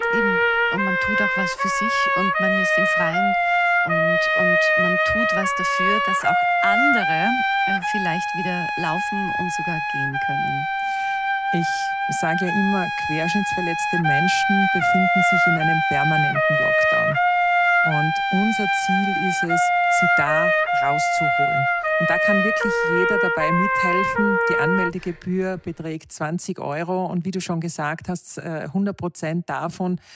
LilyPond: \new Staff \with { instrumentName = "trumpet" } { \time 4/4 \tempo 4 = 77 ais'4 c''4 cis''4 dis''4 | f''4 dis''2 cis''4 | f''4 g''4 gis''2~ | gis''4 g''2. |
gis''2 g''4 f''4 | g''4 dis''4 f''4 g''4~ | g''4 f''4 dis''8 f''4. | dis''4 ais'4 c''4 ais'4 | }